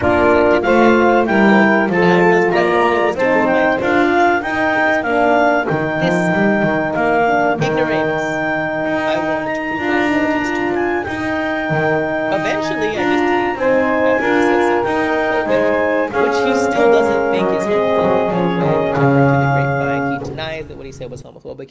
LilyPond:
<<
  \new Staff \with { instrumentName = "clarinet" } { \time 4/4 \tempo 4 = 95 ais'4 f''4 g''4 a''4 | ais''4 a''8 g''8 f''4 g''4 | f''4 g''2 f''4 | g''2. ais''4~ |
ais''4 gis''8 g''2~ g''8 | gis''8 ais''4 gis''2 g''8~ | g''8 gis''4 f''2 dis''8~ | dis''4 cis''8 dis''8 f''2 | }
  \new Staff \with { instrumentName = "saxophone" } { \time 4/4 f'4 c''4 ais'4 a'4 | d''4 c''4. ais'4.~ | ais'1~ | ais'1~ |
ais'1~ | ais'4. c''4 ais'4.~ | ais'8 c''4 gis'4 ais'4. | gis'1 | }
  \new Staff \with { instrumentName = "horn" } { \time 4/4 d'4 f'4 e'4 f'4~ | f'4 dis'4 f'4 dis'4 | d'4 dis'2~ dis'8 d'8 | dis'2.~ dis'8 f'8 |
dis'8 f'4 dis'2~ dis'8~ | dis'8 f'4 dis'4 f'4 dis'8~ | dis'4. cis'2~ cis'8 | c'4 cis'2. | }
  \new Staff \with { instrumentName = "double bass" } { \time 4/4 ais4 a4 g4 f4 | ais4 c'4 d'4 dis'4 | ais4 dis8 f8 g8 dis8 ais4 | dis2 dis'4. d'8~ |
d'4. dis'4 dis4 dis'8~ | dis'8 d'4 c'4 d'4 dis'8~ | dis'8 gis4 cis'8 c'8 ais8 gis8 fis8 | gis8 fis8 f8 dis8 cis2 | }
>>